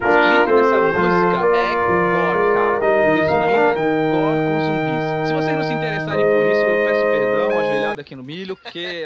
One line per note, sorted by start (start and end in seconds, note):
0.00 0.46 A#3
0.00 0.47 D4
0.00 0.69 F4
0.00 0.46 A#4
0.46 0.93 A3
0.46 0.94 C4
0.46 1.40 C5
0.70 0.93 G4
0.93 1.39 F3
0.93 2.81 F4
0.93 1.39 A4
1.39 1.86 A#3
1.39 6.09 A#4
1.39 2.81 D5
1.88 2.32 F3
2.32 2.79 G#3
2.80 3.04 G3
2.80 3.51 D#4
2.80 3.27 D#5
3.04 3.27 D#3
3.27 3.75 A#3
3.27 3.74 F5
3.55 3.75 D4
3.75 6.09 D#3
3.75 7.95 D#4
3.75 6.09 G5
6.09 7.95 G#3
6.09 7.95 C5
6.09 7.49 D#5
7.49 7.95 G#5